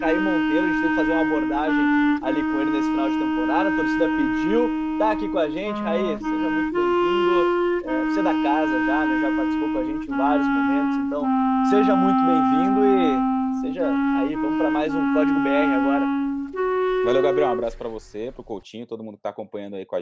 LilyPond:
\new Staff \with { instrumentName = "clarinet" } { \time 4/4 \tempo 4 = 109 dis'2. d'4 | dis'1~ | dis'2~ dis'16 gis4 dis'8.~ | dis'16 f'2 dis'4.~ dis'16~ |
dis'2~ dis'16 cis'4.~ cis'16~ | cis'16 c'2.~ c'8.~ | c'4 cis'4 dis'4 cis'4~ | cis'2 fis'2 | }